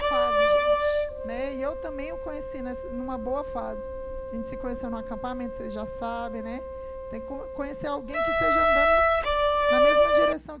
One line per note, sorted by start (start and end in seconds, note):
0.00 1.08 D5
1.08 8.13 C5
8.13 9.22 E5
9.24 10.33 D5